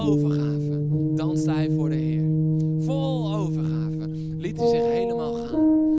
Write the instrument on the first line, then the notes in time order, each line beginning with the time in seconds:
tuba
0.00 D3
0.90 D#3
4.58 A#3
5.52 D#4